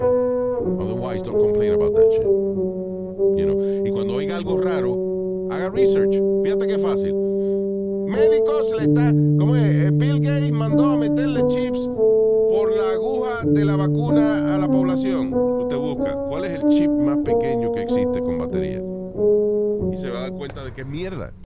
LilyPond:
\new Staff \with { instrumentName = "tuba" } { \time 4/4 \tempo 4 = 94 b4 fis4 gis4 a8 g8 | fis4 g2 fis4~ | fis4 g2.~ | g8. a4 d2~ d16~ |
d8. d'4 b4 a4~ a16~ | a4 d4 d'4 c'4 | b4 cis'4 d'4 ais4 | b4 fis4 gis4 fis4 | }